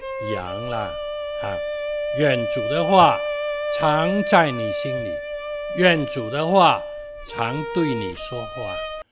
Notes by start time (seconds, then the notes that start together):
0.00 C5
0.46 D5
7.28 A#4
8.16 D#5